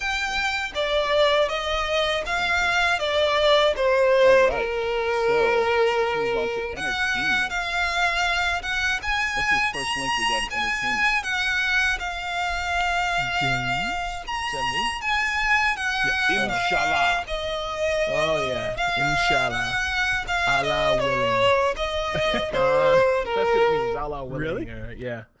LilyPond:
\new Staff \with { instrumentName = "violin" } { \time 4/4 \tempo 4 = 80 g''4 d''4 dis''4 f''4 | d''4 c''4 ais'2~ | ais'4 fis''4 f''4. fis''8 | gis''4 ais''4 gis''4 fis''4 |
f''2. ais''4 | gis''4 fis''4 f''4 dis''4~ | dis''4 f''4 fis''4 f''8 dis''8 | cis''4 dis''4 c''4 ais'4 | }